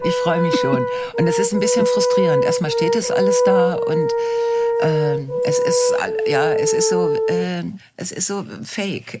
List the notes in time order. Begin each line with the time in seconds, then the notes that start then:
0.00 B4
1.14 A#4
1.51 B4
2.63 A#4
3.02 B4
3.72 A#4
5.28 B4
6.04 A4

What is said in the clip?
Ich freue mich schon. Und es ist ein bisschen frustrierend. Erstmal steht es alles da und ähm, es ist ja, es ist so, ähm, es ist so fake.